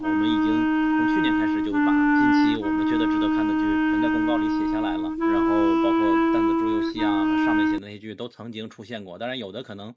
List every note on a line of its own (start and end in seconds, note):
0.00 1.70 D#4
1.70 2.57 D4
2.58 5.17 D#4
5.17 6.91 E4
6.95 7.78 D#4